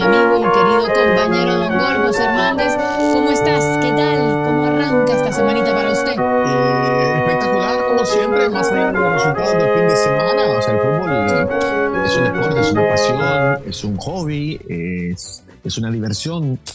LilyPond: <<
  \new Staff \with { instrumentName = "trumpet" } { \time 4/4 \tempo 4 = 141 ais'4 cis''4 dis''4 f''8 fis''16 gis''16 | fis''4 a''4 g''8 fis''4.~ | fis''1 | g''8 fis''2 dis''4.~ |
dis''2.~ dis''8 f''8 | fis''4 f''4 dis''2~ | dis''2 f''4 fis''4 | gis''4 fis''8 f''8 dis''4 f''4 | }
  \new Staff \with { instrumentName = "horn" } { \time 4/4 f'4 ais'4 c''4 cis''4~ | cis''2 d''4 a'4~ | a'2.~ a'8 b'8~ | b'8 cis''2 b'4.~ |
b'1 | ais'4 gis'8 ais'8 c''2~ | c''2 cis''2 | b'4 ais'4 c''4 cis''4 | }
  \new Staff \with { instrumentName = "trombone" } { \time 4/4 cis'4 f'4 gis'2 | cis'4 fis'8 e'8 d'2~ | d'1~ | d'8 cis'2 fis'4.~ |
fis'2. gis'4 | cis'8 dis'8 f'8 fis'8 gis'2~ | gis'2. cis'4~ | cis'2 gis'2 | }
  \new Staff \with { instrumentName = "tuba" } { \time 4/4 ais2 gis8 fis8 f4 | fis8 gis8 ais8 fis8 b8 cis'8 d'4 | d2~ d8 d'4 b8~ | b8 ais2 b4.~ |
b2~ b8 ais8 gis4 | ais8 c'8 cis'4 gis2~ | gis2 cis'8 b8 ais8 gis8 | fis8 f8 fis8 dis8 gis4 cis4 | }
>>